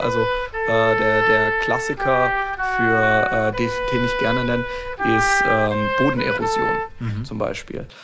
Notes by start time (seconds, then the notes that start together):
0.00 B4
0.52 A4
1.97 G4
2.57 F#4
3.52 B4
4.97 G4
5.69 C5
6.16 B4
6.40 A4